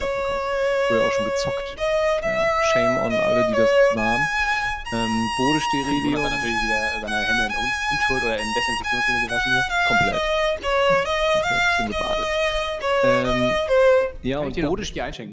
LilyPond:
\new Staff \with { instrumentName = "violin" } { \time 4/4 \tempo 4 = 136 cis''1 | dis''4 e''2 dis''4 | cis''4 gis''2 ais''4~ | ais''2 gis''2 |
fis''4 gis''2 ais''4 | gis''4 fis''4 f''4 dis''4 | cis''4 dis''4 f''4 dis''4~ | dis''4 cis''4 dis''4 c''4 | }